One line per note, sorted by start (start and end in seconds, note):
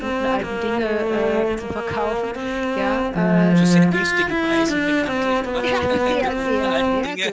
0.00 0.39 C4
0.43 0.81 A#3
0.81 1.58 A3
1.58 2.35 A#3
2.35 3.13 C4
3.15 3.91 F3
3.91 4.30 F4
4.30 4.68 E4
4.68 5.06 D4
5.06 5.44 C4
5.44 6.22 B3
6.26 7.03 C4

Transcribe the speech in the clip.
guten alten Dinge äh, mhm. zu verkaufen. Ja, äh, zu sehr günstigen Preisen bekanntlich, oder? Ja, sehr, sehr, sehr Dinge.